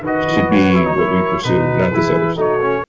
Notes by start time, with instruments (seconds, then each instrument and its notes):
0.00 tuba D#3, trombone F#4, horn B4
0.06 trumpet D#5
0.28 tuba E3
0.50 tuba F#3, trumpet C#5
0.74 trombone E4
0.85 trombone D#4
0.94 trombone E4, horn A#4
1.43 tuba B2, trombone D#4, horn F#4, trumpet B4
1.91 tuba E3, trombone E4, horn G#4
2.35 tuba A3, trombone D#4, horn F#4, trumpet C#5
2.61 trombone C#4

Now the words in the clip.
should be what we pursue, not this other stuff.